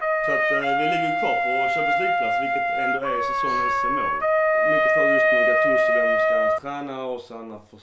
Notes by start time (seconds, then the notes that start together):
0.00 D#5
0.61 F5
3.03 C#5
4.21 D#5